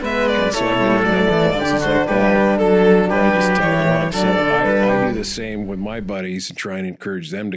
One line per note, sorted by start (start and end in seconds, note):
0.00 0.52 G#3
0.00 0.51 B3
0.00 0.53 B4
0.00 0.27 E5
0.27 0.53 D5
0.53 0.79 A3
0.53 1.05 E4
0.53 1.55 A4
0.53 1.04 C#5
0.79 1.01 G3
1.01 1.27 F#3
1.01 1.56 A3
1.01 1.81 D5
1.30 1.54 E3
1.54 2.05 D3
1.54 3.62 D4
1.54 1.80 G4
1.80 2.05 F#4
1.80 2.06 C5
2.06 2.59 G3
2.06 2.57 G4
2.06 2.58 B4
2.57 3.10 F#3
2.57 3.08 A4
2.57 3.09 A4
3.08 3.36 G3
3.08 4.11 G4
3.08 3.60 B4
3.37 3.61 F#3
3.60 4.12 E3
3.60 4.12 E4
3.60 4.11 C#5
4.12 4.38 F#3
4.12 5.15 D4
4.12 4.87 A4
4.12 4.63 D5
4.39 4.63 D3
4.63 5.15 G3
4.63 5.15 B4
4.87 5.13 G4